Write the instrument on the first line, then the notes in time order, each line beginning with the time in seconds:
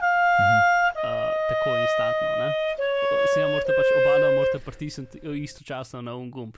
clarinet
0.00 F5
0.94 D#5
2.78 C#5
3.65 C5